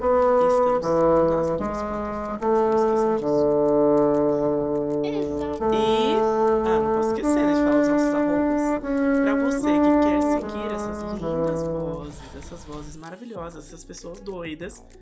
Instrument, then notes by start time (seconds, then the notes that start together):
bassoon
0.00 B3
0.81 E3
1.59 G#3
2.39 A3
3.20 D3
5.59 A3
7.21 D4
8.81 C#4
9.61 D4
10.40 G#3
11.19 E3